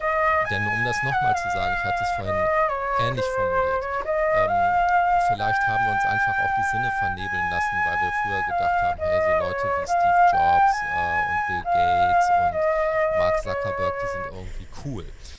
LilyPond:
\new Staff \with { instrumentName = "flute" } { \time 4/4 \tempo 4 = 134 dis''4 gis''4. fis''8 f''4~ | f''4 dis''4 cis''4 c''4~ | c''8 cis''8 dis''4 f''2 | g''1 |
gis''2. f''4 | dis''4 cis''4 f''4 g''4 | gis''2 f''2 | dis''2 cis''2 | }